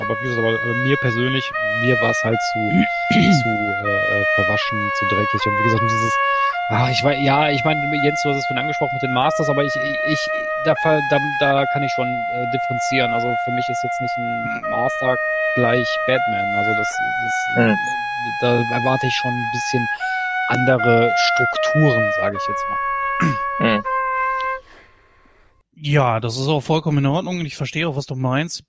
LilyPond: \new Staff \with { instrumentName = "trumpet" } { \time 4/4 \tempo 4 = 78 cis''2 dis''4 f''4~ | f''4 dis''4 cis''4 c''8 cis''8~ | cis''8 f''2.~ f''8 | dis''2 gis''4 f''4~ |
f''2. dis''4~ | dis''4 f''4 fis''4 gis''4~ | gis''2 fis''4 f''4 | dis''4 cis''2 c''4 | }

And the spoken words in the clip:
Aber wie gesagt, aber, aber mir persönlich, mir war es halt zu, zu äh, äh, verwaschen, zu dreckig. Und wie gesagt, dieses, ach, ich weiß, ja, ich meine, Jens, du hast es vorhin angesprochen mit den Masters, aber ich, ich, da, da, da kann ich schon äh, differenzieren. Also für mich ist jetzt nicht ein mhm. Master gleich Batman. Also das, das Mhm. da erwarte ich schon ein bisschen andere Strukturen, sage ich jetzt mal. Mhm. Ja, das ist auch vollkommen in Ordnung und ich verstehe auch, was du meinst.